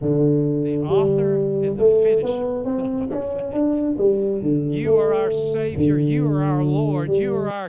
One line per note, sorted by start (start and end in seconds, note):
0.01 0.88 D3
0.88 1.76 G3
1.78 2.22 A3
2.22 2.65 B3
2.65 3.09 C4
3.11 3.52 C#4
3.52 3.96 D4
3.98 4.42 G3
4.42 4.84 D3
4.84 5.72 A3
5.77 7.07 D3
7.07 7.51 G3